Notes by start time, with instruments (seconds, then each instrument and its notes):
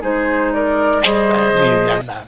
0.00 bassoon G#3, clarinet D#4, oboe G#4, flute C5
0.53 oboe A#4, flute D5
1.03 bassoon G3, clarinet G#4, oboe C5, flute D#5
1.53 bassoon F3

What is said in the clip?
Esta envidia anda,